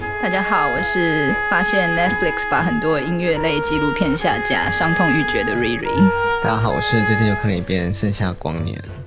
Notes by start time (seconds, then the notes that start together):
0.00 G#4
3.34 A#4
4.19 G#4
5.84 A#4
6.69 G#4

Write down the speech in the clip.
大家好，我是发现 Netflix 把很多音乐类纪录片下架，伤痛欲绝的瑞瑞。大家好，我是最近又看了一遍《盛夏光年》，